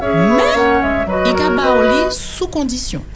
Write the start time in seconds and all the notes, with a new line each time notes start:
0.00 C#4 G#4 C#5 E5
0.28 B3
0.52 A#3 C#4 F#5
0.82 G#3 E5
1.05 F#3 F#4 B4 D#5
1.33 A#4 C#5
1.60 B3 B4 D#5